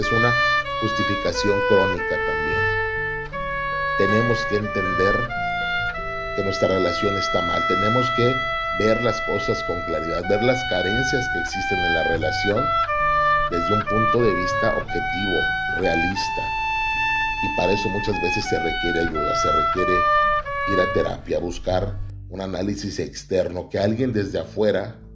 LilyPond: \new Staff \with { instrumentName = "oboe" } { \time 4/4 \tempo 4 = 91 d''4 cis''4 b'4 a'4~ | a'4 cis''2 d''4 | f''4 e''2.~ | e''2.~ e''8 fis''8~ |
fis''4. g''4 fis''8 e''8 d''8~ | d''8 e''8 d''8 cis''4 fis''4. | g''8 a''2. gis''8 | fis''4 e''4 d''4 cis''4 | }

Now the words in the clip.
Es una justificación crónica también. Tenemos que entender que nuestra relación está mal, tenemos que ver las cosas con claridad, ver las carencias que existen en la relación desde un punto de vista objetivo, realista. Y para eso muchas veces se requiere ayuda, se requiere ir a terapia, buscar un análisis externo, que alguien desde afuera,